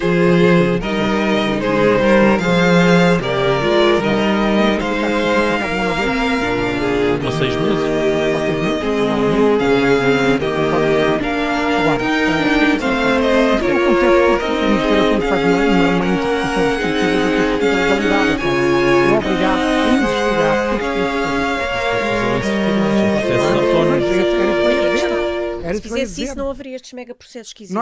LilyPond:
<<
  \new Staff \with { instrumentName = "violin" } { \time 4/4 \tempo 4 = 75 c''4 dis''4 c''4 f''4 | d''4 dis''4 f''2~ | f''4 dis''2. | f''4 dis''4 f''4 g''4 |
f''8 dis''8 cis''4 dis''4 f''4 | fis''2 f''8 fis''8 gis''4 | fis''2 f''2 | dis''2 d''2 | }
  \new Staff \with { instrumentName = "violin" } { \time 4/4 gis'4 ais'4 gis'8 ais'8 c''4 | ais'2 c''4 ais'4~ | ais'8 gis'8 g'2 gis'4~ | gis'4 g'4 ais'2 |
c''4 ais'4. gis'4. | ais'4 gis'2 cis''4 | dis''4 c''4 cis''2~ | cis''4 c''4 ais'2 | }
  \new Staff \with { instrumentName = "viola" } { \time 4/4 f'4 dis'2 gis'4 | g'8 f'8 dis'2~ dis'8 c'8 | d'4 ais2 c'4 | cis'8 c'8 ais4 d'4 dis'8 d'8 |
c'4 f'4 dis'4 cis'4~ | cis'4 dis'4 cis'8 dis'8 f'4 | dis'4 gis'2 ais'4~ | ais'4 f'2. | }
  \new Staff \with { instrumentName = "cello" } { \time 4/4 f4 g4 gis8 g8 f4 | ais8 gis8 g4 gis4 ais4 | ais,4 dis2 gis4 | cis4 dis4 ais4 dis'4 |
a4 ais4 c'4 cis'4 | ais4 c'4 cis'4 cis4 | c'4 gis4 cis'4 ais8 gis8 | g4 a4 ais2 | }
>>